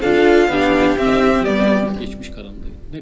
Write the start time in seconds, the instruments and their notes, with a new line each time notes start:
0.00 cello D4, viola F4, violin A4 F5
0.47 cello B3, viola D4, violin G4
0.97 cello C4, viola C4, violin E5
1.44 cello G3, viola B3, violin D5